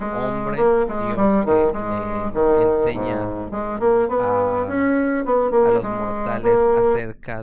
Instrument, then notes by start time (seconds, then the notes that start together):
bassoon
0.00 G#3
0.56 A#3
0.88 G#3
1.16 G3
1.45 D#3
1.72 G#3
2.34 D#3
2.94 G#2
3.51 G#3
3.79 A#3
4.08 B3
4.67 C#4
5.25 B3
5.50 A#3
5.82 G#3
6.42 A#3